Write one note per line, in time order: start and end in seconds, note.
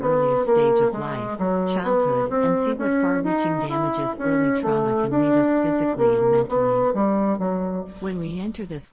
0.00 0.45 B3
0.45 0.91 A#3
0.91 1.37 G#3
1.38 1.83 F#3
1.83 2.29 B3
2.29 2.75 C4
2.78 3.23 C#4
3.23 3.69 D#4
3.69 4.15 E4
4.18 4.62 C#4
4.62 5.08 A3
5.10 5.97 D4
5.97 6.44 A#3
6.49 6.93 B3
6.93 7.38 G3
7.38 7.84 F#3